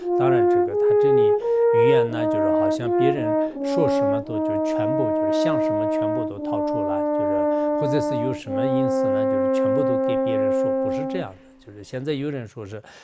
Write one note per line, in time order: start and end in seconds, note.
0.00 0.69 F4
0.69 1.40 G#4
1.41 2.09 A#4
2.09 2.79 D#4
2.80 3.15 F4
3.15 3.50 D#4
3.53 4.23 C#4
4.23 6.34 D#4
6.36 8.44 D4
8.44 11.27 C4